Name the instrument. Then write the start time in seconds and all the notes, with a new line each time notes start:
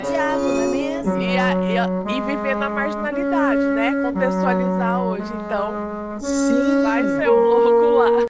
bassoon
0.00 C#3
1.04 F#3
2.04 G#3
3.09 C#4
4.14 F#3
5.17 G#3
6.20 C#4
7.24 A#3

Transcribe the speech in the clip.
o diabo, não é mesmo? E, a, e, a, e, viver na marginalidade, né? Contextualizar hoje, então. Sim. Vai ser o louco lá.